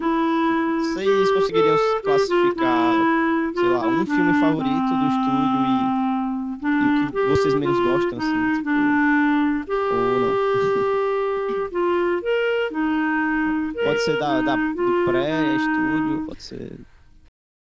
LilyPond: \new Staff \with { instrumentName = "clarinet" } { \time 4/4 \tempo 4 = 118 e'2 g'4 a'4 | g'8 f'8 e'2 f'8 e'8 | d'4 c'2.~ | c'4 d'4 g'4 f'4 |
dis'4 d'2 g'4~ | g'2. f'4 | ais'4 dis'2 ais'4 | dis'4 f'4 dis'2 | }